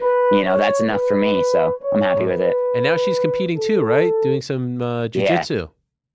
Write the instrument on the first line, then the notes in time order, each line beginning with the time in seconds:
horn
0.00 B4
0.44 C#5
0.90 B4
1.81 C#5
2.27 B4
3.55 A4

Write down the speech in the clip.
you know that's enough for me. So I'm happy Wow. with it. And now she's competing too, right? Doing some uh, Yeah.